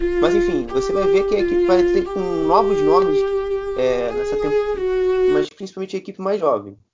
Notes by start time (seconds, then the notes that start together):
0.00 F4
0.69 G4
1.37 F4
2.05 G4
4.09 G#4
4.76 F#4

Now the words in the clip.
Mas enfim, você vai ver que a equipe vai ter com novos nomes é, nessa temporada, mas principalmente a equipe mais jovem.